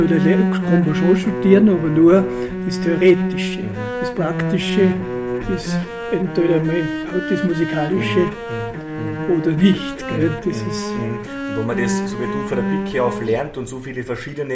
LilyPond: \new Staff \with { instrumentName = "cello" } { \time 4/4 \tempo 4 = 144 fis4. f8 fis4 b,4 | ais,4 b,4 fis2~ | fis4 b4 e4 fis4 | b,4 ais8 f8 ais4 dis4 |
dis'4 d'4 dis'4 gis4 | ais4 dis2 dis'8 cis'8 | c'8 ais8 gis2 cis'4 | g4 gis4 g4 gis4 | }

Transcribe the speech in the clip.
oder kann man schon studieren, aber nur das Theoretische, mhm. das Praktische, mhm. mhm. das entweder man hat das Musikalische mm, mm, oder nicht. Gell? Mm, das mm, ist. Und wenn man das, so wie du von der Picke auf lernt und so viele verschiedene